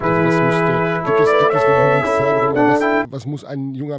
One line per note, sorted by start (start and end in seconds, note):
0.00 1.02 E3
0.00 1.52 E4
0.00 1.02 G#4
0.00 1.03 B4
1.02 1.75 A3
1.02 1.28 A4
1.02 1.26 C#5
1.26 1.50 B4
1.26 1.49 D5
1.49 2.03 A4
1.49 2.01 C#5
1.49 2.51 E5
1.75 2.01 B3
2.03 2.53 C#4
2.03 2.54 E4
2.03 3.05 A4
2.53 3.03 D4
2.53 2.80 D4
2.53 2.79 F#5
2.80 3.05 E4
2.80 3.05 G5